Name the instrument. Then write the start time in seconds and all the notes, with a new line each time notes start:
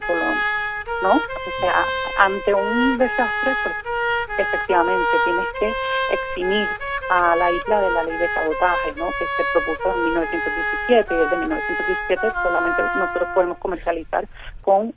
oboe
0.00 G#4
0.86 A#4
1.28 C5
2.55 A#4
2.98 G#4
3.84 A#4
4.28 G#4
4.68 A#4
5.53 C5
6.40 G#4
6.79 C#5
7.01 C5
7.22 C#5
7.64 A#4
8.08 G#4
8.50 C5
8.96 C#5
9.79 A#4
10.20 G#4
11.07 F#4
11.49 G#4
12.15 F#4
12.33 F4